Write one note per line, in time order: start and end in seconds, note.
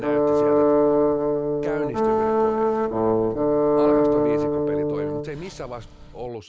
0.00 1.90 D3
1.93 2.88 A3
2.90 3.34 A2
3.34 5.24 D3